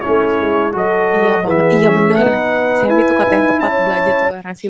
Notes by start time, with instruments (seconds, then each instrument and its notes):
0.00 trombone C#4, horn E4, trumpet C#5
0.07 tuba A3
0.39 tuba G#3
0.72 tuba F#3, trombone F#4, horn A4, trumpet D#5
1.44 tuba E3, trombone B3, horn G#4, trumpet E5
1.86 trombone C#4
2.15 tuba B3, trombone D#4, horn B4, trumpet F#5
2.88 tuba E4, trombone E4, trumpet G#5
3.26 tuba D#4
3.59 tuba C#4, horn C#5, trumpet A5